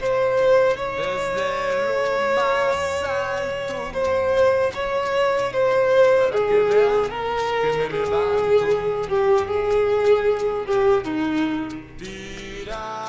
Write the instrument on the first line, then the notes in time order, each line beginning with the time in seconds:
violin
0.00 C5
0.76 C#5
3.93 C5
4.74 C#5
5.53 C5
6.31 G#4
7.10 A#4
7.90 G#4
9.08 G4
9.47 G#4
10.65 G4
11.03 D#4